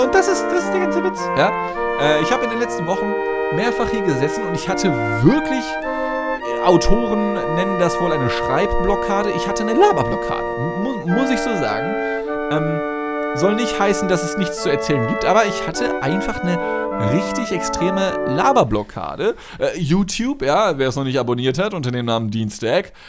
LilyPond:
<<
  \new Staff \with { instrumentName = "trumpet" } { \time 4/4 \tempo 4 = 103 ais'2 c''4 d''4~ | d''8 dis''2.~ dis''8 | f''4 g''4 a''4 ais''4~ | ais''1~ |
ais''2. g''4~ | g''4 fis''2.~ | fis''4 e''2 fis''4~ | fis''4 e''4. d''4. | }
  \new Staff \with { instrumentName = "saxophone" } { \time 4/4 f'4 g'8 ais'4 a'8 ais'4~ | ais'1~ | ais'2 c''4 d''4~ | d''1~ |
d''2. e''4~ | e''4 d''2.~ | d''4 cis''2 b'8 ais'8 | b'2 a'2 | }
  \new Staff \with { instrumentName = "horn" } { \time 4/4 d'2 f'2~ | f'4 g'2. | f'4 dis'2 f'4~ | f'1~ |
f'2. ais'4 | a'1~ | a'2~ a'8 g'8 fis'8 e'8 | d'2 cis'4 fis'4 | }
  \new Staff \with { instrumentName = "bassoon" } { \time 4/4 ais8 a8 g4 f4 ais4 | ais,4 dis2 dis'4 | d'4 dis'4 c'4 ais4~ | ais1~ |
ais2. d'4 | cis'4 d'2.~ | d'4 a2 d'8 cis'8 | b8 a8 g4 a4 d4 | }
>>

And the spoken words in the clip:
Und das ist, das ist der ganze Witz, ja? Äh, ich habe in den letzten Wochen mehrfach hier gesessen und ich hatte wirklich Autoren nennen das wohl eine Schreibblockade. Ich hatte eine Laberblockade, mu muss ich so sagen. Ähm, soll nicht heißen, dass es nichts zu erzählen gibt, aber ich hatte einfach eine richtig extreme Laberblockade. Äh, YouTube, ja, wer es noch nicht abonniert hat unter dem Namen Dienstag,